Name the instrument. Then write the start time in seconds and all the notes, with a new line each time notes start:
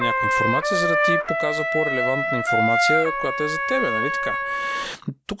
trumpet
0.00 C5
0.61 D5
1.27 E5
2.46 F5
3.04 C#5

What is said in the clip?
някаква информация, за да ти показва по-релевантна информация, която е за тебе, нали така. Тук